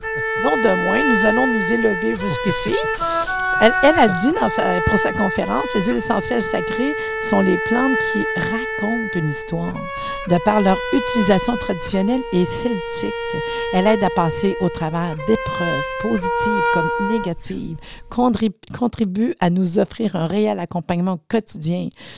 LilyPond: \new Staff \with { instrumentName = "oboe" } { \time 4/4 \tempo 4 = 111 a'1 | b'4 a'8 e'8 fis'2 | a'2 b'4 a'4~ | a'1~ |
a'2 cis''4 b'4~ | b'2 ais'2~ | ais'1 | c''2 ais'2 | }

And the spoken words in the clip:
Non de moins, nous allons nous élever jusqu'ici. Elle, elle a dit dans sa- pour sa conférence, les huiles essentielles sacrées sont les plantes qui racontent une histoire de par leur utilisation traditionnelle et celtique. Elle aide à passer au travers d'épreuves positives comme négatives, contrib- contribue à nous offrir un réel accompagnement quotidien.